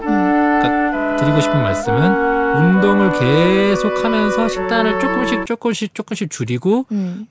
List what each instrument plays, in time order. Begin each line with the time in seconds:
0.00 clarinet D4, bassoon D4, oboe A4, flute F#5
0.91 bassoon G#3, oboe B4, flute E5
1.82 bassoon A#3, clarinet C#4, oboe F#4, flute F#5
2.71 bassoon B3, flute D5
2.77 clarinet D4
3.20 clarinet E4
3.63 clarinet F#4, oboe B4
4.54 bassoon F#3, oboe A4, flute C#5
5.03 clarinet E4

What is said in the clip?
음. 드리고 싶은 말씀은 운동을 계속하면서 식단을 조금씩 조금씩 조금씩 줄이고 음.